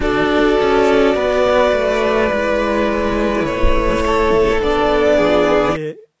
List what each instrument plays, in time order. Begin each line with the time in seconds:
0.00 cello D4, viola F#4, violin A4 D5
0.60 cello C#4
1.14 cello B3, violin B4
1.72 cello A3
2.31 cello G#3, viola E4
3.45 cello A3, violin C#5
4.05 violin A4
4.61 cello B3, viola D4, violin D5
5.16 violin G#4